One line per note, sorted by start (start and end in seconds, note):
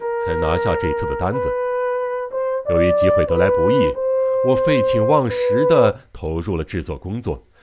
0.00 1.31 A#4
1.31 2.30 B4
2.31 2.64 C5
2.65 3.28 D5
3.28 3.94 B4
3.94 5.26 C5
5.27 5.93 B4